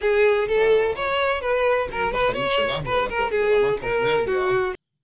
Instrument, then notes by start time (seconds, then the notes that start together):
violin
0.01 G#4
0.48 A4
0.95 C#5
1.41 B4
1.91 A#4
2.12 B4
2.33 C#5
2.85 B4
3.09 A#4
3.31 G#4
3.82 A#4
4.26 F#4